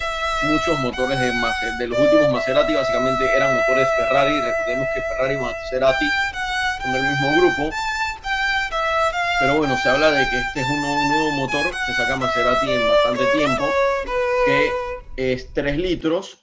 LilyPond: \new Staff \with { instrumentName = "violin" } { \time 4/4 \tempo 4 = 128 e''2 fis''2 | d''4 e''2.~ | e''1~ | e''8 g''4 fis''4 g''4.~ |
g''8 a''4 g''4 e''4 f''8~ | f''8 g''2 a''4.~ | a''8 gis''8 fis''4 e''4 d''4 | cis''8 d''16 e''16 cis''4 b'2 | }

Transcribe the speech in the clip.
muchos motores de, de los últimos Maserati básicamente eran motores Ferrari. Recordemos que Ferrari y Maserati son del mismo grupo. Pero bueno, se habla de que este es un nuevo motor que saca Maserati en bastante tiempo, que es 3 litros,